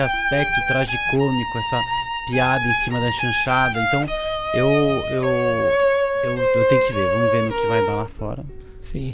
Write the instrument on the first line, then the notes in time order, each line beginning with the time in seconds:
violin
0.00 G5
0.87 G#5
1.19 A#5
2.32 G#5
2.90 A#5
3.18 G#5
3.48 G5
3.74 F5
4.07 D#5
5.22 C#5
6.36 C5
6.92 C#5
7.49 A#4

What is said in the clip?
aspecto tragicômico, essa piada em cima da chanchada. Então, eu, eu, eu, eu tenho que ver. Vamos ver no que vai dar lá fora. Sim.